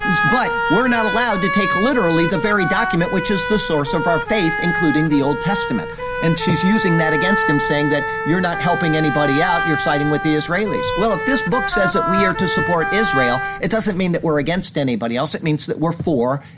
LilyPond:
\new Staff \with { instrumentName = "oboe" } { \time 4/4 \tempo 4 = 141 gis'4 ais'4 b'4 cis''4~ | cis''8 b'4 ais'8 fis'4 b'4~ | b'4 ais'4 gis'2 | ais'2 b'4 a'4~ |
a'1 | g'1~ | g'4 b'4 a'4 g'8 f'8 | e'4 a'4 g'2 | }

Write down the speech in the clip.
But we're not allowed to take literally the very document which is the source of our faith, including the Old Testament. And she's using that against him, saying that you're not helping anybody out, you're siding with the Israelis. Well, if this book says that we are to support Israel, it doesn't mean that we're against anybody else, it means that we're for